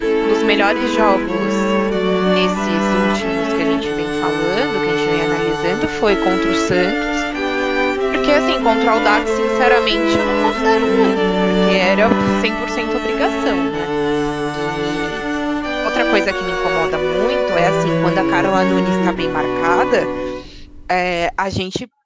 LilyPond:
<<
  \new Staff \with { instrumentName = "violin" } { \time 4/4 \tempo 4 = 94 a'4 b'4 cis''4 d''4 | e''2 fis''2~ | fis''4. e''4 f''4 g''8~ | g''8 e''4 f''4 e''4.~ |
e''4. d''4 e''4.~ | e''4. fis''2~ fis''8~ | fis''8 g''4 fis''4 d''4. | cis''2 b'2 | }
  \new Staff \with { instrumentName = "violin" } { \time 4/4 e'2. fis'4 | b'4 a'2.~ | a'2.~ a'8 g'8~ | g'4. a'8 b'8 c''4 b'8~ |
b'8 a'2 b'4 a'8~ | a'1~ | a'8 d''4 cis''4 b'4.~ | b'4 ais'4 fis'2 | }
  \new Staff \with { instrumentName = "viola" } { \time 4/4 cis'4 b4 a4. d'8~ | d'4 cis'4 d'2~ | d'4. e'4 d'4.~ | d'8 c'4. d'8 a4 e'8 |
d'8 c'4 d'2~ d'8~ | d'8 cis'4 d'2~ d'8~ | d'4 e'8 fis'2 g'8 | e'4 cis'8 fis'16 e'16 d'2 | }
  \new Staff \with { instrumentName = "cello" } { \time 4/4 a4 gis4 g4 fis4 | g4 a4 d2~ | d4. cis'4 d'4 b8~ | b8 c'4 a2 gis8~ |
gis8 a8 g8 fis4 g4 a8~ | a4. d2 d'8~ | d'8 b4 ais4 b4 e8~ | e8 cis8 fis4 b,2 | }
>>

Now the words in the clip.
dos melhores jogos esses últimos que a gente vem falando, que a gente vem analisando, foi contra o Santos. Porque, assim, contra o Audax, sinceramente, eu não considero muito, porque era 100% obrigação, né? E outra coisa que me incomoda muito é, assim, quando a Carla Nunes está bem marcada, é, a gente